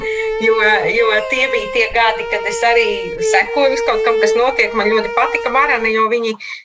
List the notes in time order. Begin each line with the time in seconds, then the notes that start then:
0.00 A4
0.95 C5
1.96 A#4
3.17 A4
3.44 A#4
3.92 A4
4.44 A#4